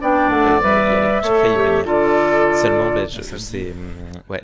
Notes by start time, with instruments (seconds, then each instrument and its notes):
0.00 bassoon B3, clarinet D4, oboe D5, flute G5
0.29 bassoon A3, flute F#5
0.60 bassoon G3, clarinet B4, flute E5
1.22 bassoon A3, clarinet A4, oboe C#5
1.55 clarinet G4
1.84 bassoon D3, clarinet F4, oboe A4, flute D5